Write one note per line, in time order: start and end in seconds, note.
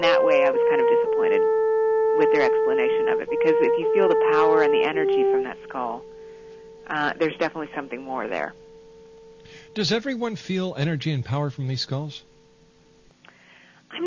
0.00 0.54 C5
0.54 1.05 A#4
1.05 3.23 A4
3.27 3.81 A#4
3.81 4.90 A4
4.92 5.45 G4
5.45 13.09 A4